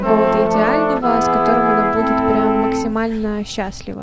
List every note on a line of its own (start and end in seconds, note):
0.00 1.02 F3
0.00 0.99 A3
0.00 0.48 C4
0.00 1.01 A4
0.52 1.00 D4
0.99 1.94 E3
0.99 1.96 B3
0.99 2.93 E4
0.99 1.94 G#4
1.94 2.91 A2
1.94 2.94 C4
1.94 2.91 A4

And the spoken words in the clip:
какого-то идеального, с которым она будет прям максимально счастлива.